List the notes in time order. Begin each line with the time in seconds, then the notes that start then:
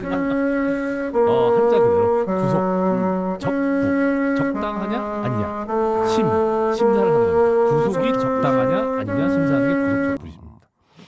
0.02 C#4
1.12 A#3
2.25 F#3
3.40 C#4
4.53 G#3
5.67 A3
6.77 A#3
7.91 C4
9.06 C#4